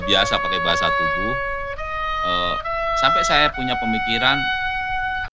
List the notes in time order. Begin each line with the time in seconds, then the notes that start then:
0.00 C#5
1.76 D#5
2.64 E5
3.53 F#5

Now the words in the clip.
biasa pakai bahasa tubuh. Eh, sampai saya punya pemikiran